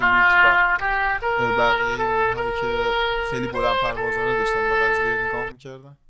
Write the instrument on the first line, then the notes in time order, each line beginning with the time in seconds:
oboe
0.00 F4
0.79 G4
1.22 A#4
1.98 A4
2.36 A#4
3.53 C5
3.95 A4